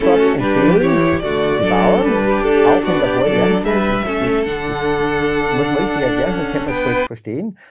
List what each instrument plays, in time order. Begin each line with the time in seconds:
0.00 cello A3, viola C#4, violin E4 A4
0.18 violin F#4
0.37 cello G3, viola D4, violin G4 B4
0.60 cello F3
0.82 cello E3, viola E4, violin C#5
1.19 cello D3, viola A3, violin F#4 D5
1.61 cello F#3, viola D4, violin A4
2.03 cello G3, violin B4
2.25 violin G4
2.40 cello D4, violin A4
2.82 cello B3, violin F#4 D5
3.03 violin G4
3.22 cello F#3, violin A4
3.62 cello G3, violin B4 E5
4.05 cello A3, viola C#4, violin A4
4.44 cello D3, viola D4, violin F#5
5.88 cello D4
6.29 cello C#4
6.67 cello B3, violin B4 G5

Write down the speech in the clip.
stark empfehlen, die Bauern, auch in der Heuernte, das, das, das muss man richtig erklären, sonst könnte man es falsch verstehen.